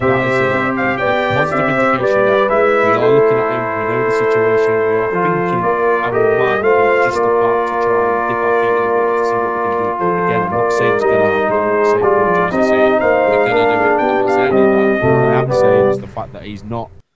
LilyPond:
<<
  \new Staff \with { instrumentName = "trumpet" } { \time 4/4 \tempo 4 = 120 e''4. f''8 g''4 e''4 | d''4 e''4 c''2~ | c''2.~ c''16 d''8.~ | d''16 dis''4 f''4 d''4.~ d''16~ |
d''1 | c''4 d''4 dis''4 c''4 | d''4 dis''4 f''2 | g''8 f''8 dis''2 d''4 | }
  \new Staff \with { instrumentName = "horn" } { \time 4/4 c''2 d''4. c''8 | b'2 a'2~ | a'2.~ a'16 ais'8.~ | ais'4~ ais'16 c''4 ais'4.~ ais'16~ |
ais'1 | a'4 ais'2 gis'4~ | gis'4 g'4 c''4 ais'8 gis'8 | g'2 fis'4 g'4 | }
  \new Staff \with { instrumentName = "trombone" } { \time 4/4 g'1~ | g'4 e'2.~ | e'2~ e'16 f'4.~ f'16~ | f'16 g'4 f'2~ f'8.~ |
f'1~ | f'2 dis'2 | f'4 dis'2 d'4~ | d'4 g4 a4 b4 | }
  \new Staff \with { instrumentName = "tuba" } { \time 4/4 c4 c'4 b4 c'4 | g4 gis4 a2~ | a2~ a16 f4 ais8.~ | ais16 a8 g8 a4 ais4.~ ais16~ |
ais1 | f4 ais8 gis8 g4 gis4 | g8 f8 c'4 ais8 gis8 ais4 | b4 c'4 c4 g4 | }
>>